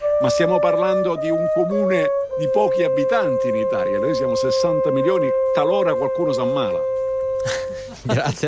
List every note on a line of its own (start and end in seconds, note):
0.00 1.13 D5
1.15 1.70 D#5
1.70 2.26 C#5
2.29 7.95 C5